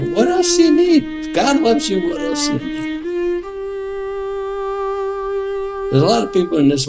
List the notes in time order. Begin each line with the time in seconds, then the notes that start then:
0.00 F4
0.87 D#4
2.15 D4
2.59 D#4
3.03 F4
3.42 G4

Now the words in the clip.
what else do you need? If God loves you, what else do you need? There's a lot of people in this